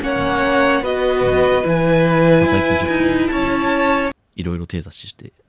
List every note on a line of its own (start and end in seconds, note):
0.00 0.81 A#3
0.00 0.82 C#4
0.00 0.82 C#5
0.00 0.84 F#5
0.81 1.63 B3
0.81 1.62 F#4
0.81 3.28 B4
0.81 1.66 D#5
1.62 2.45 E3
1.62 4.09 E4
1.62 3.27 G#5
2.45 2.86 E4
2.88 3.29 D#4
3.27 4.12 C#4
3.27 4.12 C#5
3.27 4.09 A5